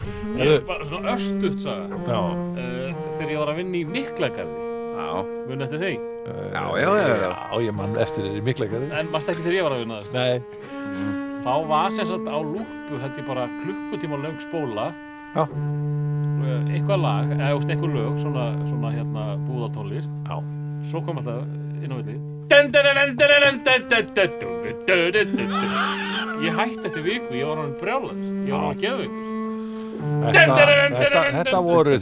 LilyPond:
\new Staff \with { instrumentName = "double bass" } { \time 4/4 \tempo 4 = 62 gis4 g4 f4 dis4 | ais2. dis'4 | dis4 gis2 cis'4 | a4 d'2. |
d1~ | d1 | d'8 c'8 ais4 g4 a4 | ais4 g4 a4 d4 | }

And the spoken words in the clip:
Ég er bara svona östutt saga. Já, uh, Þegar ég var að vinna í Miklagarði. Já, Mun eftir því já, já, já, já. já, ég mann eftir þér í mikleikari En maður ekki þegar ég var að vinna þess Nei, Þá var sem sagt á lúpu held ég bara klukkutíma löng spóla. Já. Eh, eitthvað lag, eða einhver lög svona, svona hérna búðatónlist já, svo kom alltaf inn á villi ég hætti eftir viku ég var hann brjálaður, ég var hann geðveikur þetta, þetta, þetta voru